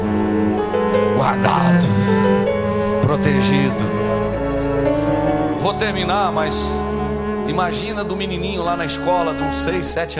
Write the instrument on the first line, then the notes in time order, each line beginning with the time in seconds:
cello
0.01 G#2
0.63 G#3
1.26 G3
1.54 F3
1.86 G3
2.46 G#3
3.08 G3
3.71 G#3
4.36 C#3
4.94 D#3
5.56 G#3
8.64 C#4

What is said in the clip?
guardado, protegido Vou terminar, mas imagina do menininho lá na escola, de uns 6, 7